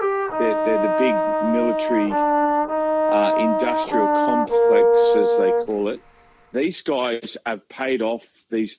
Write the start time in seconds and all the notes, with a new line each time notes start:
0.00 G4
0.31 D#4
2.10 D4
2.68 D#4
3.90 D4
4.48 A#3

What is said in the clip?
they're, they're the big military uh, industrial complex, as they call it. These guys have paid off these.